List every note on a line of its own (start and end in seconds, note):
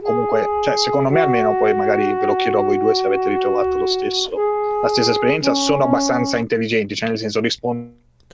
0.00 1.07 G#4
1.07 4.28 F#4
4.31 5.37 G#4
5.37 6.43 C#4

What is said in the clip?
Comunque, cioè, secondo me, almeno poi magari ve lo chiedo a voi due se avete ritrovato lo stesso, la stessa esperienza. Sono abbastanza intelligenti, cioè nel senso rispondono